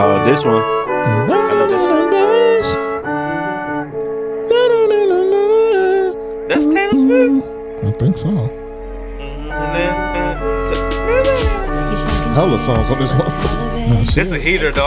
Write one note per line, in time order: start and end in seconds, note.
0.00 0.42 D3
0.00 0.43 F#4
0.00 0.84 A4
0.00 0.43 D5
0.43 0.84 A3
0.43 0.86 E4
0.43 0.86 C#5
0.84 1.28 B3
0.84 1.28 D4
0.84 1.07 F#4
0.84 1.30 B4
1.11 1.31 G#4
1.28 1.72 F#3
1.28 1.71 C#4
1.28 1.70 A4
1.28 1.52 A4
1.53 1.73 G#4
1.70 2.58 D4
1.70 2.15 F#4
1.70 2.13 D5
1.76 1.95 B3
1.95 2.16 A3
2.15 2.59 G3
2.15 2.58 B4
2.15 3.03 E5
2.58 3.02 A3
2.58 3.02 C#4
2.58 13.80 A4
3.03 3.25 D3
3.03 3.87 D4
3.03 3.88 F#5
3.25 3.44 E3
3.44 3.66 F#3
3.66 3.88 D3
3.87 9.51 A3
3.87 9.48 C#4
3.87 9.49 E5
9.49 9.72 D3
9.49 10.36 D4
9.49 10.34 F#5
9.72 9.93 E3
9.95 10.14 F#3
10.14 10.36 D3
10.34 11.64 A3
10.34 11.66 C#4
10.34 11.64 E5
11.64 13.80 D3
11.64 13.84 F#4
11.64 13.81 D5